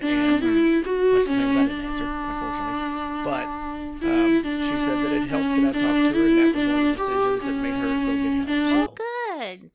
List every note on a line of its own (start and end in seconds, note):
0.02 0.41 D4
0.41 0.83 E4
0.85 1.26 F#4
1.26 1.68 C#4
1.68 4.00 D4
4.01 4.43 E4
4.43 5.28 D4
5.28 5.71 C#4
5.73 6.13 D4
6.13 6.53 E4
6.53 6.96 D4
6.97 7.39 G4
7.40 8.46 C#4
8.47 8.86 D4